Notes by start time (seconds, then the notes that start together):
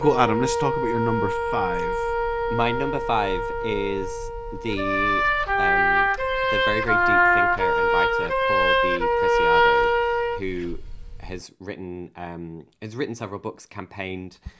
0.00 A#4
4.76 D5
5.46 G4
6.17 C5
6.86 F4
7.58 A#4
8.29 C5
8.99 A#4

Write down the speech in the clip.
Cool, Adam. Let's talk about your number five. My number five is the um, the very very deep thinker and writer Paul B. Preciado, who has written um, has written several books, campaigned